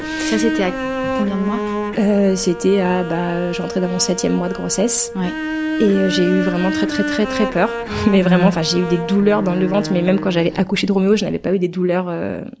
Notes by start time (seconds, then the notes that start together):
0.00 D#4
0.63 C4
1.26 G#3
1.96 A#3
5.24 D#4
5.92 D4
6.55 D#4
6.89 D4
7.22 C4
7.53 A#3
7.87 G#3
8.21 F3
8.53 A#3
9.19 D#3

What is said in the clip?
Ça, c'était à combien de mois? Euh, c'était à bah j'entrais dans mon septième mois de grossesse. Ouais. Et euh, j'ai eu vraiment très très très très peur. Mais vraiment, enfin j'ai eu des douleurs dans le ventre. Mais même quand j'avais accouché de Roméo, je n'avais pas eu des douleurs euh,